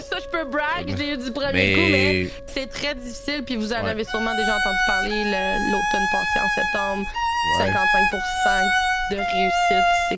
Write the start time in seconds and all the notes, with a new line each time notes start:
0.00 C#5
4.07 F#5
5.09 G#5
7.14 A#5
7.66 G#5
8.12 F#5
9.17 F5